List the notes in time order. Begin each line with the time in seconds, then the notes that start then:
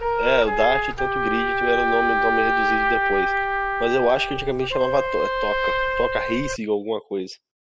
0.00 A#4
0.46 G#4
0.97 G4
4.70 C5